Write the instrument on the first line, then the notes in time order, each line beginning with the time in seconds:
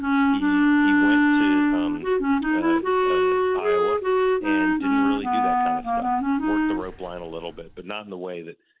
clarinet
0.00 C#4
0.39 D4
2.01 F#4
2.19 C#4
2.40 D#4
2.60 E4
2.82 F#4
3.60 G#4
4.01 F#4
4.40 D#4
4.78 C#4
5.22 B3
5.82 A#3
6.01 B3
6.20 C#4
6.38 D#4